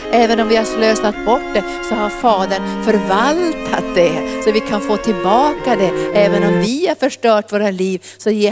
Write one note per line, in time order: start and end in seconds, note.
0.00 1.11 C4
0.00 1.12 D#4
0.00 0.58 G#4
0.00 1.11 D#5
0.58 1.13 F#4
1.11 3.34 C#4
1.11 2.26 C#4
1.11 2.24 F4
1.11 2.22 F5
2.24 3.37 G3
2.24 3.35 A#4
2.24 4.45 D#5
3.34 4.45 A3
3.34 4.44 C4
3.34 5.03 C5
4.44 5.56 A#3
4.44 5.00 C#4
4.44 5.56 C#5
5.03 5.58 F4
5.03 6.12 A#4
5.58 6.12 D#3
5.58 6.12 F#4
5.58 6.67 C5
6.12 6.67 F3
6.12 6.67 F4
6.12 6.67 A4